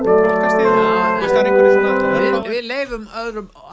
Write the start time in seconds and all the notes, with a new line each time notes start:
0.00 F#3 A3 A4 D5
0.64 C5
1.21 G3 B3 G4 B4
1.84 C4